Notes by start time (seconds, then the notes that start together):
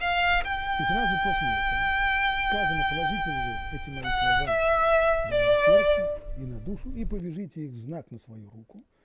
0.00 F5
0.43 G5
4.03 F#5
4.46 E5
5.30 D5